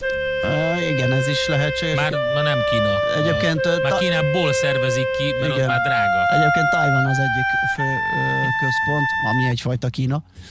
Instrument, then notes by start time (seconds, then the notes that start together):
clarinet
0.01 C5
2.12 D5
3.55 C5
5.66 F5
7.06 G5
7.77 A5